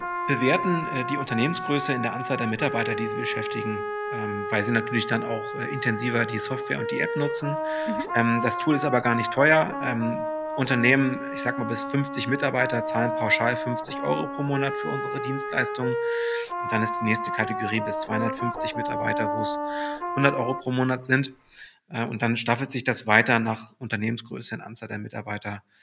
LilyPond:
\new Staff \with { instrumentName = "trombone" } { \time 4/4 \tempo 4 = 93 f'2 fis'2 | gis'1~ | gis'2~ gis'8 ais'4 dis'8~ | dis'8 f'4 fis'8 f'8 dis'8 cis'8 dis'8~ |
dis'8 cis'2. dis'8~ | dis'4. cis'4 gis'4.~ | gis'8 ais'4 f'4. fis'8 dis'8 | c'8 f'16 dis'16 d'2 f'4 | }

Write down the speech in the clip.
bewerten äh, die Unternehmensgröße in der Anzahl der Mitarbeiter, die sie beschäftigen, ähm, weil sie natürlich dann auch äh, intensiver die Software und die App nutzen. Mhm. Ähm, das Tool ist aber gar nicht teuer. Ähm, Unternehmen, ich sag mal bis 50 Mitarbeiter, zahlen pauschal 50 Euro pro Monat für unsere Dienstleistungen. Und dann ist die nächste Kategorie bis 250 Mitarbeiter, wo es 100 Euro pro Monat sind. Äh, und dann staffelt sich das weiter nach Unternehmensgröße in Anzahl der Mitarbeiter